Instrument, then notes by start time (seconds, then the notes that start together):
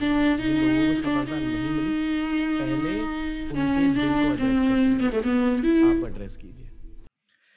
viola
0.00 D4
0.38 D#4
1.04 D4
1.27 D#4
3.54 C#4
3.95 D4
4.38 C4
5.00 B3
5.12 A3
5.23 B3
5.63 E4